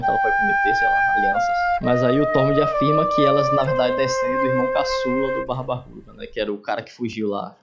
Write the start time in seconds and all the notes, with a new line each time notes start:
0.00 G5
1.33 F5
1.83 D#5
2.73 D5
3.66 C5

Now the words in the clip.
Que ela pode prometer, sei lá, alianças. Mas aí o Tormund afirma que elas, na verdade, descendem do irmão caçula do Barba Ruiva, né? Que era o cara que fugiu lá.